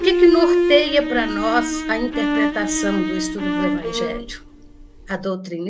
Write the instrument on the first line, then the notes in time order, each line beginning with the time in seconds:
viola
0.00 F4
0.84 D#4
2.13 D4
2.52 D#4
3.39 D4
3.83 A#3